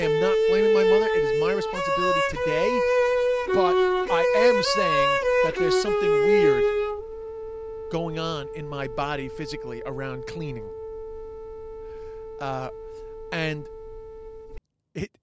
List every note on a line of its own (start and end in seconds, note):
0.01 1.73 A4
1.73 2.32 C#5
2.35 3.47 B4
3.47 4.05 F#4
4.08 4.64 B4
4.64 5.22 C#5
5.22 5.51 B4
5.56 5.85 F#4
5.85 6.99 G#4
6.99 14.56 A4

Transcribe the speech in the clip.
am not blaming my mother. It is my responsibility today, but I am saying that there's something weird going on in my body physically around cleaning. Uh, and it,